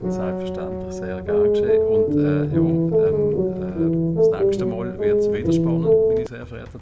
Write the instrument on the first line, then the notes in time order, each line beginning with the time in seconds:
tuba
0.02 F#3
1.26 G#3
1.66 A3
2.07 D3
2.52 E3
2.91 A3
3.11 G#3
3.36 F#3
3.75 E3
4.16 A3
4.38 G3
4.57 F#3
4.98 G#3
5.44 E3
5.83 A3